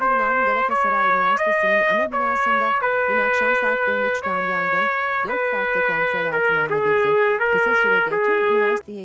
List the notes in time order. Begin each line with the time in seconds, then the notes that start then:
0.00 C5
0.69 C#5
1.38 D#5
2.12 C#5
2.81 B4
4.22 C#5
5.28 B4
6.32 A#4
6.69 G#4
7.39 A#4
8.10 G#4